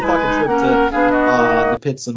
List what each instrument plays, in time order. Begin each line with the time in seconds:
0.00 bassoon G#3, clarinet E4, oboe B4, flute G#5
0.23 clarinet D#4
0.46 bassoon A#3, clarinet C#4, oboe A#4, flute F#5
0.91 bassoon B3, clarinet D4, oboe G#4, flute F5
1.10 oboe F#4, flute D#5
1.34 bassoon D#3, clarinet A#3